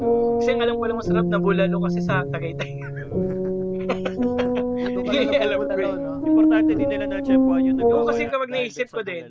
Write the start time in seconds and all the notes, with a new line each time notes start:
0.00 A#3
1.05 F3
2.08 C#3
3.13 F#3
4.17 B3
5.21 C#4
6.22 D#4
6.77 C#4
7.26 C4
7.80 A#3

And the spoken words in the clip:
Oo. Kasi ang alam ko lang masarap na bulalo kasi sa Tagaytay. Oo. Doon ka lang alam ko nagbubulalo, eh. no? Importante din nila na tsempuhan yung nagwawala. kasi kapag naisip ko din.